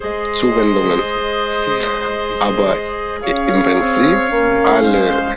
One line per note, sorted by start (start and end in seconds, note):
0.00 3.24 G#3
0.00 4.28 G#4
0.00 3.19 C5
0.00 3.21 D#5
3.21 3.78 C#4
3.21 4.82 C#5
3.21 5.35 F5
3.78 4.30 C4
4.28 4.81 A#3
4.28 5.35 C#4
4.81 5.35 G#3
4.81 5.35 C5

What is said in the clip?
Zuwendungen. Aber im Prinzip alle